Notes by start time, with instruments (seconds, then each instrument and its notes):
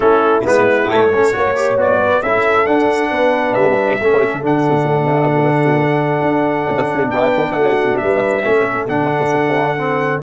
0.00 tuba A3, trombone C#4, horn E4, trumpet A4
0.44 tuba G#3, trombone B3, trumpet B4
0.89 tuba A3, trombone A3, trumpet C#5
1.13 trombone C#4, horn A4
1.32 tuba A#3, trombone F#4, horn C#5
1.55 trombone G4
1.76 tuba B3, trombone F#4, trumpet D5
2.00 horn B4
2.22 tuba C#4, trombone E4, horn A4, trumpet E5
2.66 trombone D4, tuba D4, trumpet F#5
3.10 tuba B3, horn B4
3.54 tuba G3, trumpet E5
4.00 tuba A3, trombone C#4, horn A4
4.42 tuba D3, trombone D4, trumpet F#5
6.22 tuba D4
6.66 tuba C#4
7.10 tuba B3, horn B4, trumpet G5
7.52 tuba A3, trumpet F#5
7.58 horn F#4
7.97 tuba G3, horn B4, trumpet E5
8.43 tuba A3, trombone C#4, horn A4
8.88 tuba D3, trombone D4, trumpet F#5
9.77 trombone C4